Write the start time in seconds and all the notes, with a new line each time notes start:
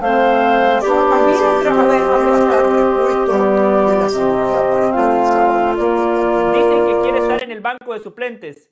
0.00 A3 C4 C5 F5
0.80 B3 D4 G4 D5
1.62 C4 D#5
3.27 G3 B3 D5
4.11 C3 C4 D#5
4.91 A3 F4 F5
5.76 A#3 D5